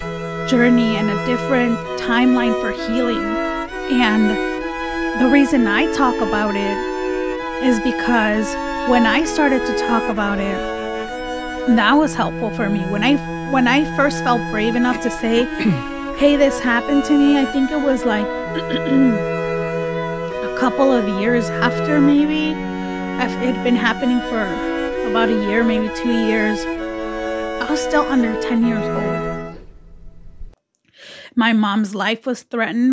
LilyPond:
<<
  \new Staff \with { instrumentName = "violin" } { \time 4/4 \tempo 4 = 65 e''2 dis''4 e''4 | fis''4 gis''4 a''2 | gis''4 a''4 gis''4 fis''4~ | fis''4 gis''2.~ |
gis''2 fis''4. e''8~ | e''2 dis''4 e''4 | fis''1 | gis''4 fis''2 e''4 | }
  \new Staff \with { instrumentName = "violin" } { \time 4/4 b'2.~ b'8 ais'8 | b'2 a'4 b'4~ | b'4 cis''4 gis'4 cis''4 | b'1~ |
b'4 cis''2 b'4~ | b'1 | ais'2 b'2~ | b'4 cis''4 b'8 a'8 gis'4 | }
  \new Staff \with { instrumentName = "viola" } { \time 4/4 gis'2 fis'4 e'4 | fis'4 e'2 fis'4 | e'1 | dis'4 e'2.~ |
e'2. dis'4 | gis'2 fis'4 gis'4 | cis'2 dis'8 e'8 fis'8 dis'8 | e'2 dis'4 b4 | }
  \new Staff \with { instrumentName = "cello" } { \time 4/4 e2 b4 cis'4 | dis'4 e'4 cis'4 dis'4 | e'4 cis'4 b4 a4 | b4 e2. |
e'8 dis'8 cis'8 b8 a4 b4 | e2 b4 e4 | fis2 b8 cis'8 dis'8 b8 | e'4 a4 b4 e4 | }
>>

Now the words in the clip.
journey and a different timeline for healing. And the reason I talk about it is because when I started to talk about it, that was helpful for me. When I when I first felt brave enough to say, "Hey, this happened to me," I think it was like a couple of years after maybe if it had been happening for about a year, maybe 2 years. I was still under 10 years old. My mom's life was threatened.